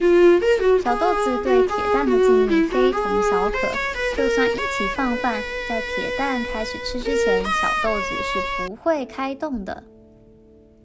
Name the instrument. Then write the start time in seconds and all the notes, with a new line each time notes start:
viola
0.00 F4
0.41 A#4
0.59 F#4
0.85 G#4
1.46 F#4
1.69 G#4
2.06 F#4
2.48 E4
2.71 F#4
2.92 G#4
3.53 C5
3.74 C#5
3.94 B4
4.16 A#4
4.58 C#5
4.95 B4
7.05 A#4
7.45 D#5
7.85 C#5